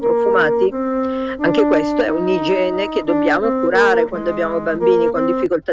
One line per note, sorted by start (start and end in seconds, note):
0.00 0.68 A#3
0.70 1.38 C4
1.38 2.06 D4
2.06 3.05 D#4
3.05 3.39 D4
3.41 3.71 C4
3.71 4.05 A#3
4.12 4.79 G#3
4.79 5.13 A#3
5.13 5.46 C4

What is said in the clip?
profumati, anche questo è un'igiene che dobbiamo curare quando abbiamo bambini con difficoltà